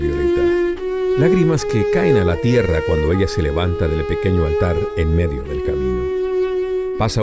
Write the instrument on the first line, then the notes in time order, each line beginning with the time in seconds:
viola
0.00 F4
0.77 F#4
1.58 G#4
2.33 A#4
3.11 G#4
5.45 F#4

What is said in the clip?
Violeta. Lágrimas que caen a la tierra cuando ella se levanta del pequeño altar en medio del camino. Pasa